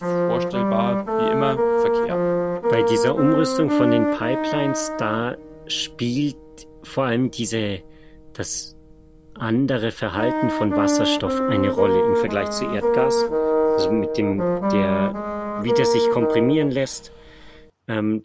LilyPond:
\new Staff \with { instrumentName = "bassoon" } { \time 4/4 \tempo 4 = 115 f4 g4 a4 ais4 | f4 ais4 c'4 d'4 | dis'2 dis2~ | dis1~ |
dis2.~ dis8 dis'8~ | dis'8 d'4 c'4 ais4 gis8~ | gis8 ais4 dis2 f8 | g4 gis4 ais4 dis4 | }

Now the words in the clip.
vorstellbar wie immer Verkehr. Bei dieser Umrüstung von den Pipelines, da spielt vor allem diese, das andere Verhalten von Wasserstoff eine Rolle im Vergleich zu Erdgas. Also mit dem, der wieder sich komprimieren lässt, ähm,